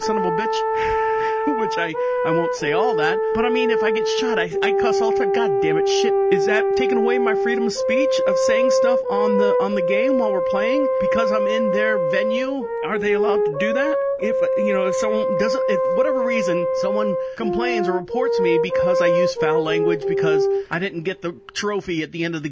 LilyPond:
\new Staff \with { instrumentName = "horn" } { \time 4/4 \tempo 4 = 93 a'2. b'4 | a'2. g'4~ | g'1 | c''2 b'4 c''4~ |
c''2.~ c''8 ais'8 | gis'4 cis''4 c''2~ | c''2. f'4 | ais'4 c''4 ais'8 gis'8 g'4 | }